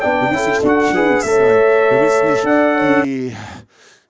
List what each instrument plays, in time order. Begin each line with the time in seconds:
0.00 tuba B3, trombone D4, horn D5, trumpet G5
0.30 tuba C#4, trombone E4, horn A4
0.62 tuba D4, trombone F#4, trumpet F#5
0.94 trombone G#4, horn B4
1.22 tuba A3, trombone A4, trumpet E5
1.28 horn C#5
2.43 tuba D4, horn D5, trumpet F#5
2.74 horn C#5